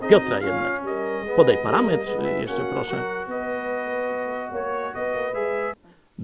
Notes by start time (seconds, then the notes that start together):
0.00 C4 D#4 G#4 D#5
0.21 F#4
0.39 C#4 F4 F5
0.83 G3 A#4 D#5
1.20 G#3 B3 G#4
1.64 G3 A#3 A#4
2.04 G#3 B3 G#4
2.23 E5
2.45 A#3 C#4 F#4 F#5
2.86 F#3 F#4 A#4
3.27 B3 B4 D#5
4.50 A#3 C#5
4.94 B3 B4 D#5
5.14 A#3
5.33 G#3 G#4 E5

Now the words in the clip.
Piotra jednak. Podaj parametr jeszcze proszę. 2